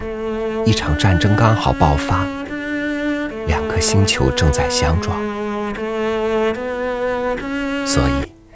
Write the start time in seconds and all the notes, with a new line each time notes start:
0.00 A3
0.81 D4
1.63 C#4
2.48 D4
3.30 A3
4.12 B3
4.93 G#3
5.76 A3
6.55 B3
7.40 C#4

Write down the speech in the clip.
一场战争刚好爆发，两颗星球正在相撞。所以，